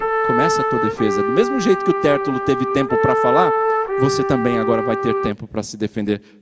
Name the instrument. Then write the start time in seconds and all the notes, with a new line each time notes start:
trombone
0.00 A4
0.97 G4
2.89 A4
3.87 G4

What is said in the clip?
Começa a tua defesa. Do mesmo jeito que o Tértulo teve tempo para falar, você também agora vai ter tempo para se defender.